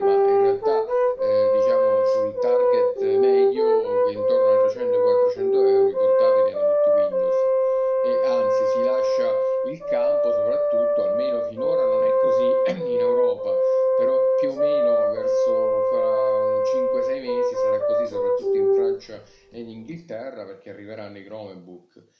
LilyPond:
\new Staff \with { instrumentName = "horn" } { \time 4/4 \tempo 4 = 101 g'4 a'8 b'8 c''2 | b'4 g'4 a'8 b'8 c''4 | b'4 g'4 c''4 d''4 | c''1~ |
c''8 d''2. c''8~ | c''4. b'4 c''4.~ | c''8 d''4 c''2~ c''8~ | c''4 b'8 c''8 d''8 b'8 g'4 | }